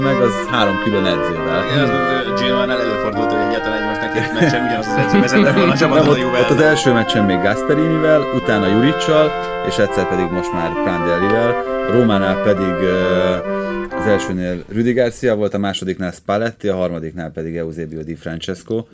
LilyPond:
<<
  \new Staff \with { instrumentName = "flute" } { \time 4/4 \tempo 4 = 134 d''4 c''4 d''4 dis''4 | f''4 d''4 dis''4 f''4 | g''4.~ g''16 f''4 g''4 dis''16~ | dis''4.~ dis''16 gis''4 g''4 f''16~ |
f''8. e''2 f''4~ f''16~ | f''2 g''4 a''4~ | a''4 g''8 f''8 e''4 d''4 | e''8 d''2~ d''8 c''4 | }
  \new Staff \with { instrumentName = "oboe" } { \time 4/4 c''8 b'8 c''4. b'8 c''4 | d''4 b'4 c''4 ais'4~ | ais'4.~ ais'16 gis'4 g'4~ g'16~ | g'8. gis'8 ais'8 c''4 cis''8 c''8.~ |
c''16 ais'8 c''2.~ c''16~ | c''1 | d''2 c''4 b'4 | c''2 b'4 g'4 | }
  \new Staff \with { instrumentName = "clarinet" } { \time 4/4 g'8. f'16 dis'4 f'4 g'4 | gis'4 g'2 f'4 | dis'2~ dis'8. d'4 dis'16~ | dis'8. c'4 f'4. e'8 f'16~ |
f'8. g'2 a'4~ a'16~ | a'2 g'4 f'4~ | f'4 g'2.~ | g'4 a'4 g'8 f'8 e'4 | }
  \new Staff \with { instrumentName = "bassoon" } { \time 4/4 g4 gis4 d4 c4 | f4 g4 c'4 d'4 | dis'2~ dis'8. b4 c'16~ | c'8. gis8 g8 f4 ais8 c'8 cis'16~ |
cis'8. c'2 f4~ f16~ | f2 e'4 f'8 e'8 | d'8 c'8 b4 c'4 g4 | c'4 f4 g4 c4 | }
>>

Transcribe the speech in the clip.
meg, az három külön edzővel. Igen, azt gondolom, hogy a Genoa-nál előfordult, hogy egyáltalán egymásnak két meccsen ugyanaz az edző vezette volna a csapatot Nem, a ott, Juve ott az ellen. első meccsen még Gasperinivel, utána Juricsal, és egyszer pedig most már Prandellivel. A Rómánál pedig ö, az elsőnél Rüdi Garcia volt, a másodiknál Spalletti, a harmadiknál pedig Eusebio Di Francesco.